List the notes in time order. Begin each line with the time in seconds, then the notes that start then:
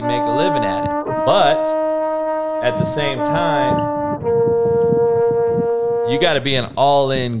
0.00 D4
1.07 D#4
3.15 D4
4.21 A#3